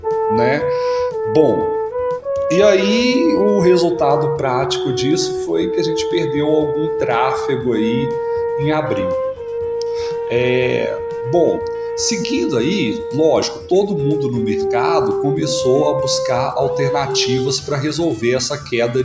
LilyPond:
\new Staff \with { instrumentName = "horn" } { \time 4/4 \tempo 4 = 109 a'4 b'4 a'4. b'8 | cis''4 b'2 ais'4 | fis'2 a'2~ | a'2 ais'2 |
c''4 ais'2.~ | ais'1~ | ais'4 gis'4 g'2 | c''2 b'4 g'4 | }